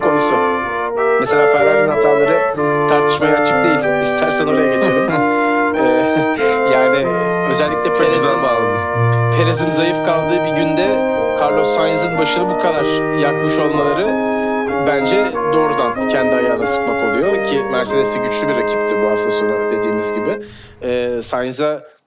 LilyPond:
<<
  \new Staff \with { instrumentName = "trumpet" } { \time 4/4 \tempo 4 = 94 d''4. e''8 f''4 e''4 | d''4 f''4 g''4 dis''4 | f''4 g''4 f''4 dis''4 | d''2. g''4~ |
g''2 f''4. dis''8~ | dis''2 gis''4 f''4 | cis''4 dis''4 f''4 dis''8 cis''8 | c''1 | }
  \new Staff \with { instrumentName = "horn" } { \time 4/4 a'4 ais'4 d''4 cis''4 | a'4 d''2 c''4 | ais'2 c''4 a'4 | ais'1~ |
ais'4 c''2 ais'4~ | ais'2 gis'2 | ais'4 gis'2 ais'4 | gis'1 | }
  \new Staff \with { instrumentName = "trombone" } { \time 4/4 f'4. g'8 a'8 ais'8 e'8 a'8 | f'4 a'4 g'2 | f'4 dis'4 c'4 f'4~ | f'2. dis'4~ |
dis'2. d'4 | g'4. f'8 dis'4 cis'8 dis'8 | f'4 dis'4 cis'4 ais4 | dis'1 | }
  \new Staff \with { instrumentName = "tuba" } { \time 4/4 d'8 c'8 ais4 a8 g8 a4 | d4 d'8 c'8 b4 c'4 | d'4 dis'4 a4 f4 | ais2 ais,4 dis4 |
dis'8 d'8 c'8 ais8 gis4 ais4 | dis4 dis'8 cis'8 c'4 cis'8 c'8 | ais4 c'4 cis'4 g4 | gis1 | }
>>